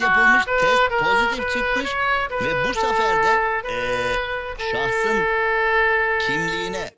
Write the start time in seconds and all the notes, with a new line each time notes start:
0.00 F#4
0.46 B4
0.90 A#4
1.37 B4
1.83 C#5
2.30 B4
2.75 A4
3.63 B4
4.59 A4